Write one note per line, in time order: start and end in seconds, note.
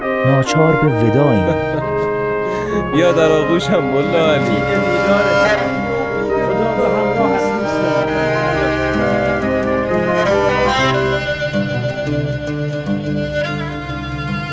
0.00 0.45 C4
0.00 0.45 G4
0.00 0.46 C5
0.00 0.45 D#5
0.45 0.87 D4
0.45 0.89 F4
0.45 1.80 A#4
0.45 0.87 F5
0.87 1.32 D#4
0.87 2.69 D#4
0.87 1.77 G5
1.35 1.80 D#3
1.80 2.44 G#3
1.80 5.82 G#4
1.80 2.67 C5
2.44 2.66 F#3
2.67 2.93 F3
2.67 2.92 G#3
2.67 3.12 C#5
2.93 3.15 C#3
2.93 3.38 C#4
3.15 3.60 G#3
3.15 3.59 D#5
3.38 3.60 C4
3.59 5.38 C#3
3.59 6.29 C#4
3.59 6.28 F5
5.38 5.60 C#4
5.60 5.82 C4
5.82 6.05 A#3
5.82 6.71 A#4
6.09 6.27 G#3
6.27 6.71 G3
6.27 7.17 D#4
6.27 6.49 D#5
6.49 7.61 F5
6.72 7.16 G#3
6.72 7.18 C5
7.17 7.62 A#3
7.17 7.62 D4
7.17 8.75 A#4
7.62 8.52 D#3
7.62 8.30 D#4
7.62 8.97 G5
8.33 8.55 F4
8.53 8.95 D#4
8.53 9.89 G4
8.75 8.98 C5
8.95 9.40 B3
8.95 9.42 D5
8.95 9.42 F5
9.40 9.85 C4
9.40 10.31 C5
9.40 9.64 D#5
9.65 9.86 D5
9.86 10.29 F3
9.86 10.07 G#4
9.86 10.29 D#5
10.07 10.29 F4
10.29 10.74 G3
10.29 10.54 D4
10.29 10.75 B4
10.29 10.74 D5
10.54 10.64 D#4
10.64 10.75 F4
10.75 11.21 C3
10.75 11.21 E4
10.75 11.22 G4
10.75 11.20 C5